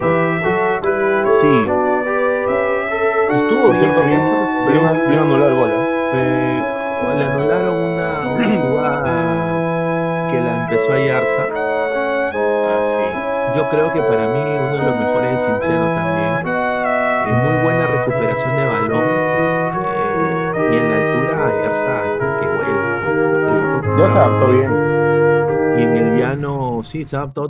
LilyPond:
<<
  \new Staff \with { instrumentName = "trumpet" } { \time 4/4 \tempo 4 = 73 e''4 b'8 cis''8 d''4 e''4 | fis''8 gis''8 a''4 gis''2~ | gis''4 fis''2 gis''4~ | gis''4 e''4 fis''4 gis''4~ |
gis''4 fis''2 gis''4 | fis''8 e''8 dis''4 e''4 dis''4 | cis''4 dis''4 b'4 ais'4~ | ais'4 gis'4 ais'4 g'4 | }
  \new Staff \with { instrumentName = "horn" } { \time 4/4 b'8 a'8 g'4 fis'8 b'4 a'8~ | a'8 b'8 c''8 b'2~ b'8 | cis''2 b'2~ | b'4 cis''8 c''8 cis''4 c''4 |
cis''2 b'4. cis''8 | dis''4 b'4. ais'8 b'4 | ais'2~ ais'8 gis'4 g'16 f'16 | g'4 dis'4 f'4 dis'4 | }
  \new Staff \with { instrumentName = "trombone" } { \time 4/4 g'8 fis'8 e'4 d'8 g'4 a'8 | fis'2 e'2~ | e'2 dis'4 e'4~ | e'2 dis'8 cis'8 dis'4 |
e'2 dis'4 e'4 | fis'2 e'4 fis'4~ | fis'4 g'4 dis'4 e'8 cis'8 | ais8 dis'16 cis'16 c'4 ais2 | }
  \new Staff \with { instrumentName = "tuba" } { \time 4/4 e8 fis8 g8 a8 b4 cis'4 | d'4 dis'4 e'4. dis'8 | cis'8 b8 a4 b4 e4~ | e4 a2 gis4 |
cis'4 a4 b4 e4 | b4 b,4 cis4 dis8 e8 | fis8 e8 dis4 gis4 cis4 | dis4 gis,4 d4 dis4 | }
>>